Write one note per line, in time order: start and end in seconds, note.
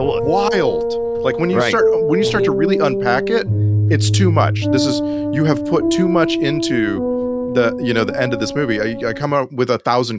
0.01 1.74 A#3
1.74 2.32 A3
2.34 3.46 G3
3.46 4.62 G#2
4.62 5.77 D4
5.79 6.94 E4
6.95 8.07 B3
8.07 9.22 C#4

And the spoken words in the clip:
Yeah, wild like when you Right. start when you start mm-hmm. to really unpack it it's too much this is you have put too much into the you know the end of this movie i, I come up with a thousand